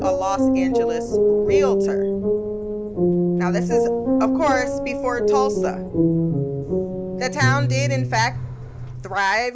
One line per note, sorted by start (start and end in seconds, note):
0.00 0.36 C#4
0.36 0.71 C4
0.71 1.08 A#3
1.10 1.47 G#3
1.47 2.21 G3
2.21 2.95 G#3
2.96 3.69 F3
3.69 4.05 A#3
4.05 4.42 C4
4.44 5.18 C#4
5.18 5.53 G#3
5.53 5.91 F#3
5.94 6.30 E3
6.30 6.67 C#3
6.69 7.40 F#3
7.40 8.14 B2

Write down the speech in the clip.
a Los Angeles realtor. Now, this is, of course, before Tulsa. The town did, in fact, thrive